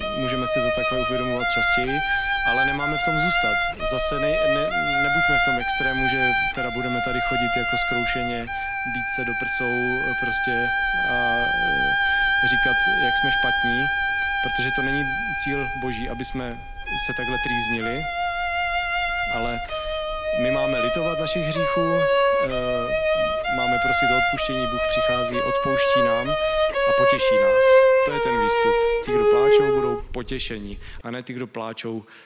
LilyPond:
\new Staff \with { instrumentName = "violin" } { \time 4/4 \tempo 4 = 64 dis''4. f''8 g''4 f''4 | dis''4 f''4 g''4 f''4~ | f''4 g''2.~ | g''1~ |
g''2 gis''4 f''4~ | f''4 dis''2 cis''4 | dis''4 f''4 dis''4 cis''4 | dis''8 cis''8 c''4 ais'4 gis'4 | }